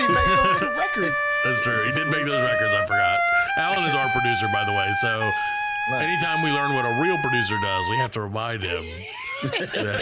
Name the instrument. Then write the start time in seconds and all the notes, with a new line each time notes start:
trumpet
0.00 C#5
0.56 D5
2.29 D#5
2.90 F5
3.47 G5
5.19 G#5
7.49 A#5